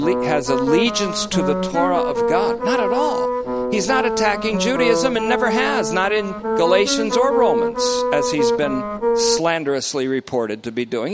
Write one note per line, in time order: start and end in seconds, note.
0.00 0.41 B2
0.45 0.65 B3
0.65 0.84 A#3
0.84 1.27 G#3
1.31 1.71 F#3
1.71 1.92 C#4
1.92 2.14 B3
2.14 2.57 A#3
2.59 3.43 B3
3.43 3.86 B2
3.86 4.29 A3
4.32 4.51 G#3
4.51 4.73 F#3
4.73 5.14 E3
5.14 5.99 A3
6.01 6.42 G#3
6.42 6.62 A3
6.62 6.84 B3
6.84 7.05 C#4
7.09 7.28 B3
7.28 7.71 A#3
7.73 8.36 B3
8.36 8.57 A#3
8.61 9.00 G#3
9.00 9.40 A#3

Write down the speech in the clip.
has allegiance to the Torah of God. Not at all. He's not attacking Judaism and never has, not in Galatians or Romans, as he's been slanderously reported to be doing.